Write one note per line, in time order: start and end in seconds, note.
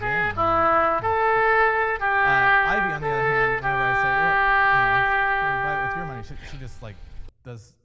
0.00 0.33 G#4
0.36 1.02 E4
1.02 1.99 A4
1.99 2.98 G4
3.01 3.62 A4
3.62 6.25 G4